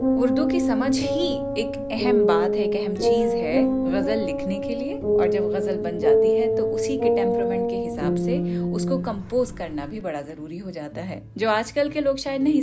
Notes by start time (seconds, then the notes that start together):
0.00 C4
1.00 C#4
1.99 G#3
3.01 A#3
3.52 C4
4.01 C#4
5.02 G#3
6.01 A3
7.00 A#3
8.00 F3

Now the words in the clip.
उर्दू की समझ ही एक अहम बात है, एक अहम चीज़ है गज़ल लिखने के लिए, और जब गज़ल बन जाती है तो उसी के टेम्परमेंट के हिसाब से उसको कंपोज करना भी बड़ा ज़रूरी हो जाता है, जो आजकल के लोग शायद नहीं